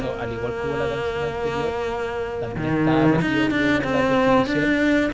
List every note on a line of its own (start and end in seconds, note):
0.00 2.55 A#3
2.56 3.19 D#3
3.21 3.50 D#4
3.50 3.82 D4
3.84 4.46 C4
4.46 5.10 D4